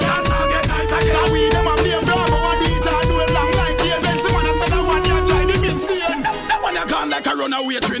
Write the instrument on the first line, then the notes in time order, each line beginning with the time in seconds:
violin
0.00 C#5
0.71 A4
2.03 A#4
2.69 B4
4.03 A#4
4.69 F#4